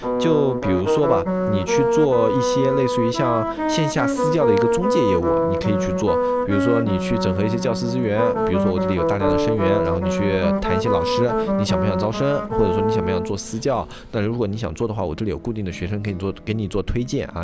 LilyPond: \new Staff \with { instrumentName = "bassoon" } { \time 4/4 \tempo 4 = 144 b,4. cis8 dis8 e8 fis4 | ais4 b2~ b8 e'8~ | e'8 dis'4 cis'8 b8 ais4 b8~ | b8 e4 fis4 b4 cis'8~ |
cis'8 fis2. b8 | a8 g8 fis8 e8 d4 e4 | fis4 g8 a8 b4 a8 g8 | fis4 gis4 a2 | }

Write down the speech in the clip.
就比如说吧，你去做一些类似于像线下私教的一个中介业务，你可以去做。比如说你去整合一些教师资源，比如说我这里有大量的生源，然后你去谈一些老师，你想不想招生，或者说你想不想做私教？那如果你想做的话，我这里有固定的学生给你做，给你做推荐啊。